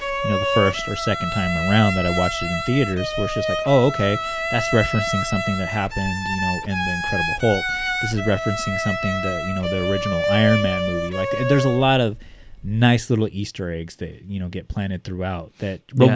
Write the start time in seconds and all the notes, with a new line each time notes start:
0.00 C#5
0.73 E5
2.96 D#5
3.67 E5
5.90 A5
6.70 G#5
7.39 F#5
8.16 E5
9.63 D5
11.11 C#5